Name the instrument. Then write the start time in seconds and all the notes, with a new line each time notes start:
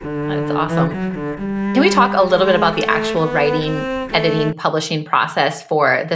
cello
0.03 D3
0.68 E3
0.92 F#3
1.14 D3
1.38 G3
2.29 G#3
2.73 A3
3.17 B3
3.63 C4
4.10 A3